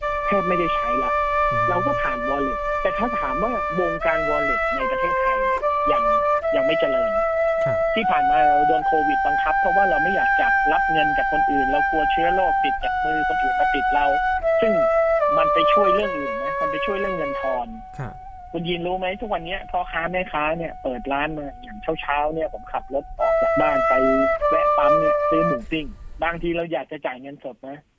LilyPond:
\new Staff \with { instrumentName = "flute" } { \time 4/4 \tempo 4 = 75 d''1~ | d''4 e''4 c''4 d''4 | e''2 fis''4 g''4~ | g''1 |
fis''2 e''4 d''4 | cis''2 fis''2~ | fis''1~ | fis''4 e''4. d''4. | }